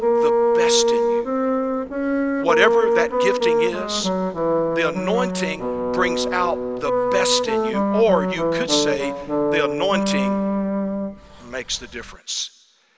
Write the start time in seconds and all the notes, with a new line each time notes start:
0.00 A#3
1.24 C4
1.90 C#4
2.46 A#3
3.10 B3
3.39 A#3
3.72 G#3
4.03 F#3
4.33 E3
4.93 F#3
5.58 B2
6.83 B3
7.45 A3
7.72 G3
8.07 F#3
8.35 E3
8.66 D3
8.96 C#3
9.26 D3
9.90 G3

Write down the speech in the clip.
the best in you. Whatever that gifting is, the anointing brings out the best in you, or you could say the anointing makes the difference.